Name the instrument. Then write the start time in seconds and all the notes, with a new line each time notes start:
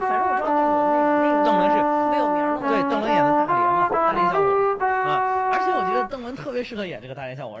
trombone
0.00 F#4
0.44 D4
2.60 C#4
3.04 D4
3.47 F4
3.92 E4
4.14 F4
4.33 G4
4.80 F#4